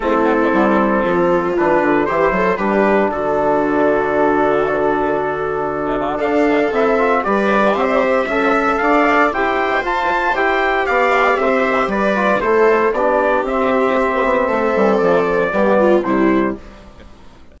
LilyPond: <<
  \new Staff \with { instrumentName = "trumpet" } { \time 4/4 \tempo 4 = 116 a'2. b'4 | c''4 b'4 a'2~ | a'1 | f''4 e''4 d''4 e''4~ |
e''4 f''4 g''4 a''4 | g''4 f''4 e''4 d''4 | c''4 d''4 e''2~ | e''4 d''2 c''4 | }
  \new Staff \with { instrumentName = "viola" } { \time 4/4 e'2 f'2 | g'8 a'8 g'4 fis'2~ | fis'1 | a'2 b'4 c''4 |
e''4 d''4 c''2~ | c''4 d''4 c''4 b'4 | a'4 g'2. | a'2 g'8 f'8 e'4 | }
  \new Staff \with { instrumentName = "trombone" } { \time 4/4 c'2. d'4 | e'4 d'2.~ | d'1~ | d'4 e'8 f'8 g'2 |
a'2 g'4 f'4 | g'2.~ g'8 f'8 | e'4 d'4 c'2~ | c'2 b4 g4 | }
  \new Staff \with { instrumentName = "bassoon" } { \time 4/4 a4 g4 f4 e8 d8 | e8 fis8 g4 d2~ | d1 | d'4 c'4 g4 c'4 |
cis'4 d'4 e'4 f'4 | e'4 b4 c'4 g4 | a4 b4 c'4. b8 | a8 g8 f4 g4 c4 | }
>>